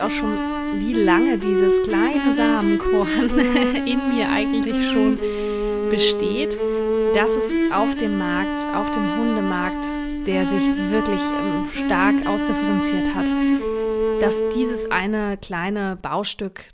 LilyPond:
\new Staff \with { instrumentName = "viola" } { \time 4/4 \tempo 4 = 128 d'2 e'4 fis'4 | e'8 cis'8 d'8 e'8 fis'8 dis'8 b4 | cis'2 c'4 gis4~ | gis2 a2 |
e'8 cis'8 d'2.~ | d'2 cis'4 d'4~ | d'4 cis'4 d'2 | cis'4 a2. | }